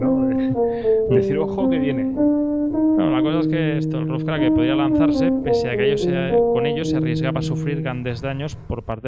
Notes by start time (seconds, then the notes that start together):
0.00 C4
0.55 A#3
0.82 A3
1.08 G3
1.59 C4
2.16 D4
2.73 D#4
3.26 D#3
4.36 D#4
4.90 D4
5.13 C4
5.46 A#3
5.71 G#3
6.00 F3
6.29 A#3
6.80 D#3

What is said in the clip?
¿no? Hmm. Decir, ojo que viene. Bueno, la cosa es que esto, el que podría lanzarse, pese a que ellos con ello se arriesgaba a sufrir grandes daños por parte